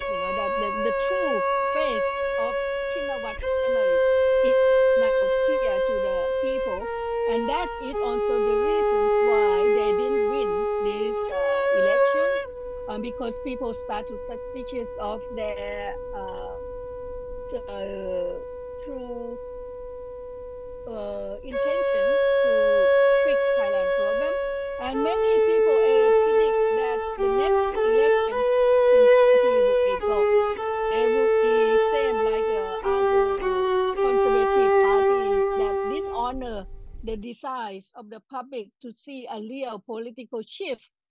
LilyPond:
\new Staff \with { instrumentName = "violin" } { \time 4/4 \tempo 4 = 53 cis''2. c''4~ | c''2 ais'4 gis'4~ | gis'2 cis''4 b'4~ | b'1~ |
b'2. cis''4~ | cis''2 a'2 | g'8 a'8 b'4. gis'8 a'4~ | a'4 g'8 fis'8 g'2 | }